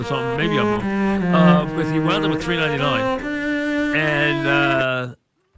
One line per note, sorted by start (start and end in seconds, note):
0.00 0.40 A#3
0.40 0.80 G#3
0.81 1.20 G3
1.20 1.60 F3
1.60 2.40 D#3
2.41 2.78 A#3
2.78 3.18 C4
3.21 3.99 D4
3.99 4.79 E4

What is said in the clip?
or something. Maybe I'm wrong. Uh, because he wound up with 399. And, uh,